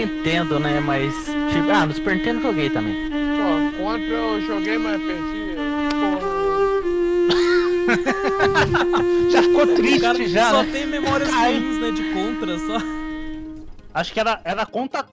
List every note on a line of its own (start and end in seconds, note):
0.00 1.24 D#4
1.26 1.88 D4
1.89 3.10 D#4
3.10 3.72 D4
3.72 5.56 D#4
5.56 6.18 D4
6.21 6.82 G4
6.82 8.06 F4
8.06 8.67 G4
8.67 10.52 F4
10.52 13.61 D#4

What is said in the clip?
Nintendo, né? Mas, tipo. Ah, no Super Nintendo eu joguei também. Pô, contra eu joguei, mas perdi. Porra, mano. Já ficou O triste cara já, só né? tem memórias ruins, né, de Contra, só. Acho que era, era contra,